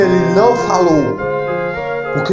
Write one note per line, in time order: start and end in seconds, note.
0.00 0.57 C3
0.00 0.57 D#4
0.00 0.58 G4
0.00 1.16 C5
0.57 0.86 F3
0.57 1.44 F4
0.57 0.87 G#4
0.89 1.17 G3
0.89 1.17 A#4
1.17 1.46 G#3
1.17 1.74 C5
1.17 2.31 F5
1.46 1.73 F3
1.46 1.74 G#4
1.73 2.31 A#3
1.73 2.03 A#4
1.73 2.04 C#5
2.03 2.31 G#4
2.03 2.31 C5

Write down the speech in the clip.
ele não falou, porque